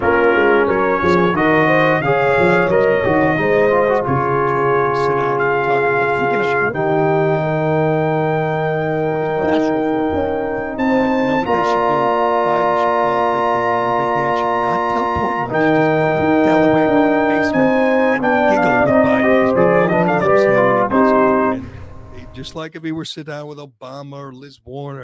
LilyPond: <<
  \new Staff \with { instrumentName = "trumpet" } { \time 4/4 \tempo 4 = 89 ais'4 cis''4 dis''4 f''4 | dis''2 cis''2 | f''2 g''2~ | g''1 |
a''4 ais''2.~ | ais''2. g''4~ | g''2 gis''4 g''8 f''8 | dis''4 d''8 dis''16 f''16 d''4 c''4 | }
  \new Staff \with { instrumentName = "horn" } { \time 4/4 f'4 ais'8 gis'8 ais'8 c''8 cis''4~ | cis''4 c''4 gis'2~ | gis'2 g'4 ais'4~ | ais'1 |
c''4 d''2.~ | d''2. ais'4~ | ais'2 c''4 d''4~ | d''8 c''4 b'16 a'16 b'4 g'4 | }
  \new Staff \with { instrumentName = "trombone" } { \time 4/4 cis'2 fis'4 gis'4 | ais'8 fis'8 dis'8 f'16 fis'16 f'2~ | f'2 dis'2~ | dis'1~ |
dis'4 f'2.~ | f'2. dis'4~ | dis'2. d'4 | dis'8 g'8 gis'8 d'8 g'8 f'8 dis'4 | }
  \new Staff \with { instrumentName = "tuba" } { \time 4/4 ais8 gis8 fis8 f8 dis4 cis8 f8 | fis8 dis8 gis4 cis2~ | cis2 dis2~ | dis2 dis'4 cis'4 |
c'4 ais2.~ | ais2. dis4 | dis'4 d'4 c'4 b4 | c'4 f4 g4 c'4 | }
>>